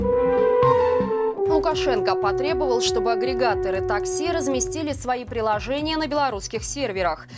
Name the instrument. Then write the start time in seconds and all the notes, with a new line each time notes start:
horn
0.00 B4
1.07 A4
1.37 G4
1.63 F#4